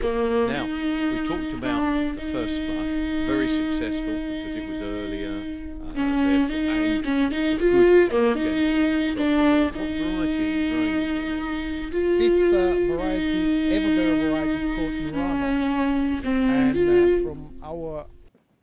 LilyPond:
\new Staff \with { instrumentName = "viola" } { \time 4/4 \tempo 4 = 111 ais4 dis'2 d'4 | dis'1~ | dis'2. cis'4 | dis'4 cis'8 dis'8 f'4 ais8 dis'8~ |
dis'4 d'4 dis'2~ | dis'2 f'2 | dis'1 | cis'2 c'4 f'4 | }